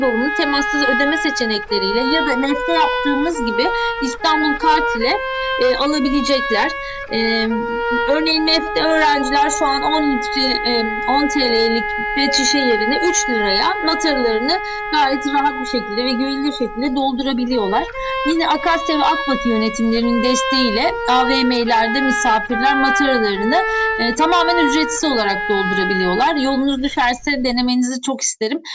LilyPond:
\new Staff \with { instrumentName = "oboe" } { \time 4/4 \tempo 4 = 72 gis'2 ais'4 b'4 | ais'4 gis'8 ais'8 c''4 cis''4~ | cis''8 gis'8 ais'4 gis'2~ | gis'1~ |
gis'1~ | gis'4 ais'8 c''8 cis''2 | c''4 ais'4 gis'4 g'4 | a'4 ais'4 gis'2 | }